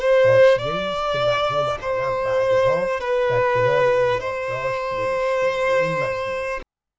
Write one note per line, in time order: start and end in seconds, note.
0.00 0.58 C5
0.58 1.78 D5
1.81 3.00 C5
3.00 4.20 B4
4.20 6.60 C5